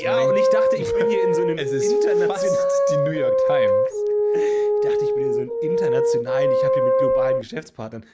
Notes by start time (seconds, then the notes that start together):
0.00 C5
0.78 A#4
1.59 G#4
2.34 C#5
3.13 C5
3.90 G#4
5.47 A#4
6.25 C5